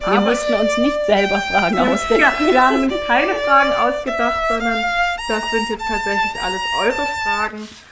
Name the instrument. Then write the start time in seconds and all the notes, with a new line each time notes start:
violin
0.01 D5
1.15 G5
1.72 E5
2.89 D5
4.06 E5
4.60 F5
5.17 A#5
5.78 A5
6.34 A#5
6.89 A5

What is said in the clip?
Wir Aber mussten uns nicht selber Fragen ausdenken. Ja, wir haben uns keine Fragen ausgedacht, sondern das sind jetzt tatsächlich alles eure Fragen.